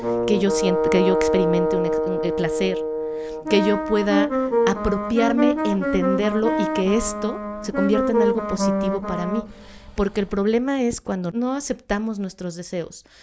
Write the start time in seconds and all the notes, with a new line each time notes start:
0.00 A#2
0.44 D#3
3.44 D#4
4.08 D4
4.29 C4
4.50 A#3
4.73 G#3
5.13 C#4
5.36 D4
5.55 D#4
5.80 C#4
6.00 C4
6.20 G#3
6.42 D#4
6.84 G#3
7.72 C#4
7.91 C4
8.12 A#3
8.36 G#3
8.57 G3
9.01 G#3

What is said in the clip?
que yo, sienta, que yo experimente un, eh, placer, que yo pueda apropiarme, entenderlo y que esto se convierta en algo positivo para mí? Porque el problema es cuando no aceptamos nuestros deseos